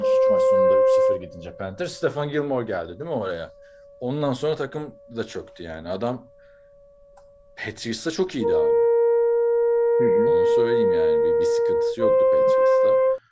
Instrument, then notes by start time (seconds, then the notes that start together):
horn
0.00 C5
1.19 C#5
8.40 A#4
11.98 C5